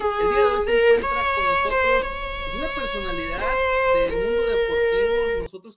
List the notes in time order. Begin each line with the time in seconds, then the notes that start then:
0.00 G#4
0.67 A#4
1.02 C#5
1.70 C5
2.02 C#5
3.41 C5
4.10 A#4